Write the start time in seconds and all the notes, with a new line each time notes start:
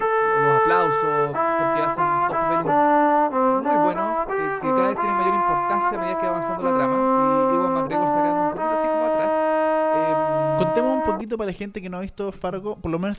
0.00 A4
1.34 E4
1.98 F4
2.32 E4
2.66 D4
3.30 C4
3.63 D4
3.94 E4
4.29 G4
4.62 C4
4.97 F4
5.94 E4
6.60 C4
7.89 D4
8.56 D#4